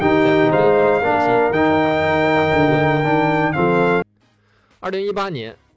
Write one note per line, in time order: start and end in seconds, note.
0.00 0.51 D#3
0.00 1.01 D#4
0.00 0.50 G4
0.00 0.50 G5
0.50 1.02 G#3
0.50 1.01 C5
0.50 1.52 F5
1.01 1.50 A#3
1.01 1.52 D4
1.01 3.53 A#4
1.50 2.51 D#3
1.50 3.03 D#4
1.50 3.52 G5
2.52 3.02 D3
3.02 3.52 D#3
3.02 3.53 D4
3.52 4.02 F3
3.52 4.02 C4
3.52 4.02 A4
3.52 4.02 F5